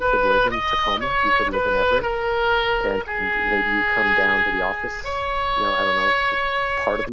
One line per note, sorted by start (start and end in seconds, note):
0.00 0.50 B4
0.50 1.00 D#5
1.00 1.51 C#5
1.52 2.02 B4
2.02 3.03 A#4
3.06 5.04 G#4
5.04 7.07 C#5